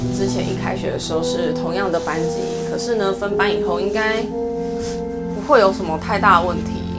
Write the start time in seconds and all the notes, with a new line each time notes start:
0.00 B2
1.09 B3
2.13 A#3
3.24 G#3
4.30 A#3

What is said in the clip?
之前一开学的时候是同样的班级，可是呢，分班以后应该不会有什么太大问题。